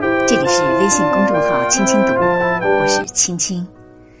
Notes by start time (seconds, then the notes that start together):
0.00 E4 G4 C5 G5
0.44 F4 A5
0.66 E4
0.89 D4 D5
1.09 C4
1.29 A#3 G5
1.73 C4 E4 C5
2.15 F3 F4 A5
2.40 E4
2.57 G3 D4 B4 G5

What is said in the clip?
这里是微信公众号“青青读”，我是青青。